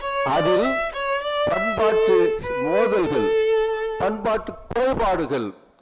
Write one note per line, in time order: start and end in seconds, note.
0.00 0.30 C#5
0.32 0.61 D5
0.61 0.91 E5
0.93 1.21 C#5
1.21 1.52 D5
1.52 1.79 E5
1.79 2.39 A4
2.42 3.02 B4
3.02 4.24 A4